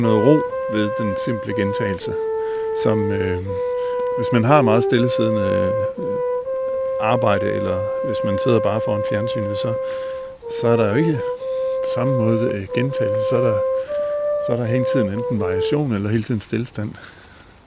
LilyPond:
\new Staff \with { instrumentName = "horn" } { \time 4/4 \tempo 4 = 121 b'4 c''2 b'4 | a'2. b'4~ | b'4 g'4 c''2 | b'4 c''2.~ |
c''1~ | c''4 ais'4 a'8 b'8 c''4~ | c''4. b'8 c''2 | d''4. c''4 b'8 a'4 | }